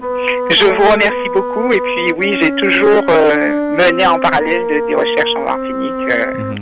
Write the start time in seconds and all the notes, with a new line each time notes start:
0.00 B3
0.56 A3
1.06 B3
2.17 C#4
3.29 D4
3.83 C4
4.38 A#3
5.46 C4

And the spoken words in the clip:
Je vous remercie beaucoup. Et puis oui, j'ai toujours euh, mené en parallèle des recherches en Martinique, euh, mhm.